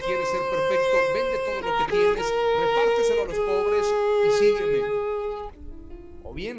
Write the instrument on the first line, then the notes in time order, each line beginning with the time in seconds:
violin
0.00 C5
1.61 A#4
1.90 G#4
2.17 A#4
3.31 G#4